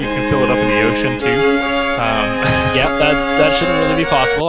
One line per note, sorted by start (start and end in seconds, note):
0.00 1.20 G#3
0.00 1.19 D#4
0.00 1.20 C5
0.00 1.21 G#5
1.19 1.59 C#4
1.19 1.98 C#4
1.19 1.60 G#4
1.19 2.01 F5
1.60 4.02 G#4
1.60 2.00 C#5
1.98 2.79 C4
1.98 2.81 D#5
1.98 2.81 G#5
2.81 3.59 C#4
2.81 4.41 C#5
2.81 4.02 F5
3.59 4.00 C4
4.01 4.41 A#3
4.01 4.41 A#4
4.01 4.41 F#5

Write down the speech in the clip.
You can fill it up in the ocean too. Um, yeah, that that shouldn't really be possible.